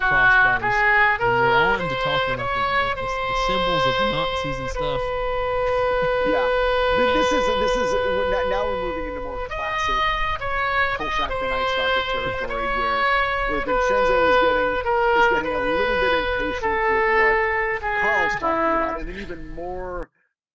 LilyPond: \new Staff \with { instrumentName = "oboe" } { \time 4/4 \tempo 4 = 101 fis'4 gis'4 ais'4 c''4 | cis''4 c''2. | b'1~ | b'1 |
dis''4. cis''4 dis''8 c''4~ | c''4 cis''2 b'4~ | b'4 ais'4 b'2 | a'2 gis'4 e'4 | }